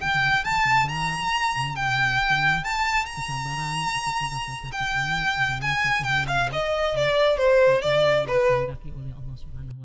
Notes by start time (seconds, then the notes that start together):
0.00 G5
0.44 A5
0.88 A#5
1.75 G5
2.64 A5
3.05 A#5
4.72 G5
5.61 G#5
6.03 G5
6.27 F5
6.52 D#5
6.96 D5
7.37 C5
7.81 D5
8.27 B4